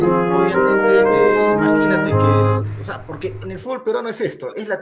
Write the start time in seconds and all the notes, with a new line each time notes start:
0.00 F3 C4 F4 G#4
0.27 C#4
0.51 G3 C4 D#4 A#4
0.80 A#3
1.04 G#3 C5
1.32 G#3
1.56 D#3 A#4
1.85 G3
2.09 G#2 C4 G#4